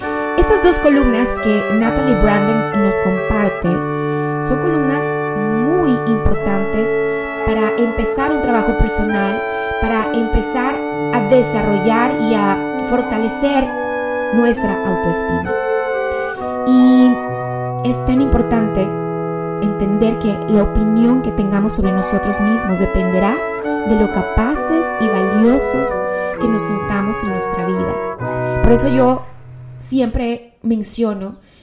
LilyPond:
<<
  \new Staff \with { instrumentName = "trumpet" } { \time 4/4 \tempo 4 = 66 d''4. e''8 fis''4 e''4 | d''2. e''4~ | e''4 fis''4 g''4 fis''4~ | fis''2. gis''4 |
a''4 fis''4 dis''4. e''8~ | e''1 | d''4 e''4 fis''4 d''4 | e''8 d''8 cis''2 b'4 | }
  \new Staff \with { instrumentName = "horn" } { \time 4/4 a'4 b'8 cis''8 d''4 cis''4 | a'1~ | a'1~ | a'2. b'4 |
a'4 c''4 b'2~ | b'1~ | b'4 a'2 b'4~ | b'2 ais'4 fis'4 | }
  \new Staff \with { instrumentName = "trombone" } { \time 4/4 fis'4 g'4 a'4. g'8 | fis'2. cis'4~ | cis'4 d'4 e'4 d'4~ | d'1 |
e'4 a'8 g'8 fis'2 | gis'1 | fis'4 e'4 d'8 e'8 fis'4 | b4 gis'4 fis'8 e'8 dis'4 | }
  \new Staff \with { instrumentName = "tuba" } { \time 4/4 d'4 g4 d4 a4 | d2. a4~ | a4 d'4 cis'4 d'4 | d4 d'4 c'4 b4 |
c'4 a4 b4 b,4 | e1 | b4 cis'4 d'8 cis'8 b8 a8 | gis8 fis8 e8 cis8 fis4 b,4 | }
>>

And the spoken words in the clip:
estas dos columnas que Natalie Branden nos comparte son columnas muy importantes para empezar un trabajo personal, para empezar a desarrollar y a fortalecer nuestra autoestima. Y es tan importante entender que la opinión que tengamos sobre nosotros mismos dependerá de lo capaces y valiosos que nos sintamos en nuestra vida. Por eso yo siempre menciono